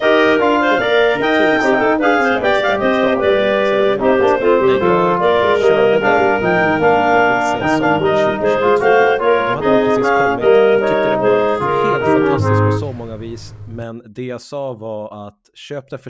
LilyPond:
<<
  \new Staff \with { instrumentName = "clarinet" } { \time 4/4 \tempo 4 = 150 dis''4 f''2 g''4~ | g''4 f''4 g''8 f''8 dis''4 | d''2 c''2~ | c''4 d''4 dis''4 f''4 |
g''4 f''2 g''8 f''8 | dis''4 c''4 f''4 cis''4 | dis''4 f''4 dis''4 cis''4 | c''4 ais'2 gis'4 | }
  \new Staff \with { instrumentName = "clarinet" } { \time 4/4 ais'4. c''8 d''4 dis''4 | g'8 a'8 b'8 c''8 d''4 c''4 | b'2 g'4 f'8 g'8 | a'4 ais'2.~ |
ais'1~ | ais'4 gis'4 c''4 ais'4 | gis'2 ais'2 | gis'2 g'4 dis'4 | }
  \new Staff \with { instrumentName = "trombone" } { \time 4/4 g'4 f'4 ais'2 | dis'4 gis'4 g'2~ | g'2 dis'8 d'8 c'4 | f'2 ais4 d'4 |
dis'4 d'2 dis'8 d'8 | dis'4. f'8 fis'4 f'4 | dis'4 cis'4 ais4 dis'4~ | dis'4 f'4 dis'8 cis'8 c'4 | }
  \new Staff \with { instrumentName = "tuba" } { \time 4/4 dis'4 d'4 ais4 dis'4 | c'8 dis'8 d'8 c'8 b8 g8 c'4 | g2 c'8 ais8 a8 g8 | f4 ais8 gis8 g4 gis8 g8 |
f8 dis8 ais2 dis4 | g4 gis4 a4 ais4 | c'4 cis'4 g2 | gis4 cis4 dis4 gis,4 | }
>>